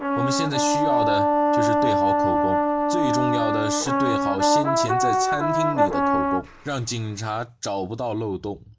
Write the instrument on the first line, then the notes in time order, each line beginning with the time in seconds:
trombone
0.00 C#4
0.52 D4
3.86 C#4
4.38 D4
4.64 E4
4.88 F#4
5.39 E4
5.75 D4
5.92 C#4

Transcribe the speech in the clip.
我们现在需要的。就是对好口供，最重要的是对好先前在餐厅里的口供，让警察找不到漏洞。